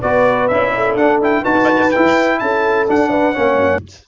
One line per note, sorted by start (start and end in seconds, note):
0.00 0.50 B3
0.00 0.50 F#4
0.00 0.71 B4
0.00 0.48 D5
0.48 0.94 C#4
0.48 0.98 E4
0.48 0.95 E5
0.75 1.41 A4
0.94 1.42 D4
0.94 1.21 D4
0.94 1.20 F#5
1.21 1.44 E4
1.21 1.44 G5
1.41 1.92 D#4
1.41 1.91 F#4
1.41 2.37 B4
1.41 1.91 A5
1.91 2.87 E4
1.91 2.41 E4
1.91 2.38 G5
2.39 2.88 C#4
2.39 3.10 A4
2.39 2.86 A5
2.87 3.33 D4
2.87 3.37 D4
2.87 3.78 F#5
3.10 3.33 B4
3.33 3.78 A#3
3.33 3.78 C#4
3.33 3.78 C#5